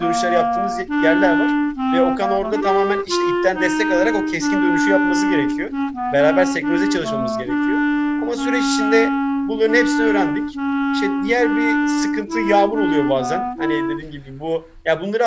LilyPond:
\new Staff \with { instrumentName = "clarinet" } { \time 4/4 \tempo 4 = 137 ais2 d'2 | c'4 ais8 a16 d'16 g'4 f'4 | dis'2 d'2~ | d'4 cis'8 b8 cis'4 d'4 |
a4 d'2 cis'4~ | cis'2 d'2 | cis'2 d'2 | e'4 d'4 b4 e'4 | }